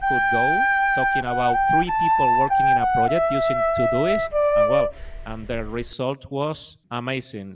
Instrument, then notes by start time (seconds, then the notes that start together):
flute
0.00 G5
1.24 F#5
1.53 G5
1.87 A5
2.49 G5
2.78 F#5
3.08 E5
4.31 D5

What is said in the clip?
could go talking about three people working in a project using Todoist, and well, and the result was amazing.